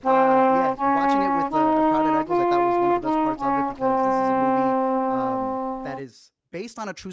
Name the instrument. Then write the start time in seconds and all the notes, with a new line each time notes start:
saxophone
0.03 C4
0.75 C#4
1.49 D#4
2.25 F4
3.00 D#4
3.35 C#4
3.76 C4